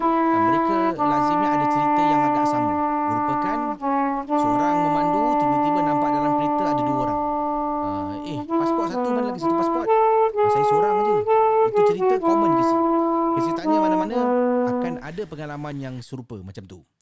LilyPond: \new Staff \with { instrumentName = "saxophone" } { \time 4/4 \tempo 4 = 128 e'2 d'2~ | d'1 | cis'4 d'2.~ | d'1~ |
d'2 e'4 b4 | e'4 a'4 gis'2 | a'4 gis'8 fis'8 e'2~ | e'4 dis'4 b2 | }